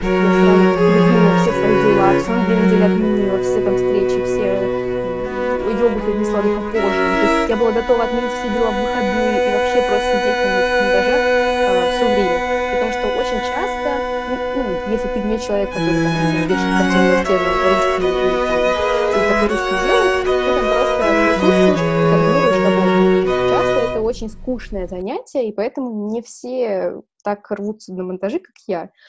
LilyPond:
<<
  \new Staff \with { instrumentName = "violin" } { \time 4/4 \tempo 4 = 80 cis''1 | dis''1~ | dis''4 e''4 fis''2~ | fis''1~ |
fis''1~ | fis''4 gis''4 fis''4 e''4 | dis''4. e''8 fis''4 dis''4 | e''8 dis''8 cis''2 dis''4 | }
  \new Staff \with { instrumentName = "violin" } { \time 4/4 ais'4 gis'8 ais'8 b'4 ais'4 | b'1~ | b'4 ais'4 b'2~ | b'1~ |
b'1~ | b'2 ais'8 c''8 cis''4 | b'2 cis''4 b'4~ | b'2 ais'4 b'4 | }
  \new Staff \with { instrumentName = "viola" } { \time 4/4 fis'4 gis'4 fis'8 f'8 fis'4~ | fis'1 | gis'4 fis'8 e'8 dis'2~ | dis'1~ |
dis'1~ | dis'4 e'8 dis'8 cis'4 fis'4~ | fis'4 gis'4 fis'2 | e'8 fis'8 gis'4 fis'2 | }
  \new Staff \with { instrumentName = "cello" } { \time 4/4 fis4 f4 cis4 fis4 | b,2. b8 ais8 | gis4 cis'4 b2~ | b1~ |
b1~ | b4 e4 fis4 ais4 | b4 ais8 gis8 ais4 b8 ais8 | gis8 fis8 e4 fis4 b,4 | }
>>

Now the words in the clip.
Я сразу там передвинула все свои дела, все на две недели отменила, все там встречи, все там, йогу перенесла на попозже. Ну, то есть я была готова отменить все дела в выходные и вообще просто сидеть там на этих монтажах э, а, все время. При том, что очень часто, ну, если ты не человек, который там, не знаю, вешает картину на стену ручками или там что-то такое ручками делает, ты там просто присутствуешь, как ты координируешь работу. Часто это очень скучное занятие, и поэтому не все так рвутся на монтажи, как я.